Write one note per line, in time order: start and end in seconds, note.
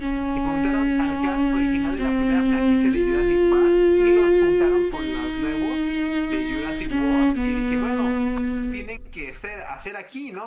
0.00 1.97 C#4
1.98 2.94 C4
2.94 4.91 F4
4.92 6.89 D#4
6.90 7.35 C#4
7.35 8.83 B3